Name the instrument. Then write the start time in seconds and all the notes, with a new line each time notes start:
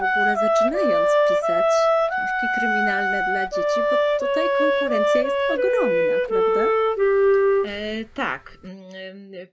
clarinet
0.00 F#5
0.35 E5
0.72 D5
1.41 E5
2.09 F#5
3.51 D5
4.19 C#5
4.88 D5
5.22 C#5
5.57 B4
6.29 A4
6.96 G4